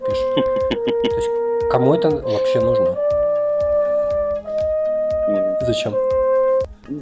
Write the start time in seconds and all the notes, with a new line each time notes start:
0.00 C5
0.73 A#4
2.22 C5
2.95 D5
4.44 D#5
5.91 C5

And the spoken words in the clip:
пишет. То есть, кому это вообще нужно? Ну, Зачем? Не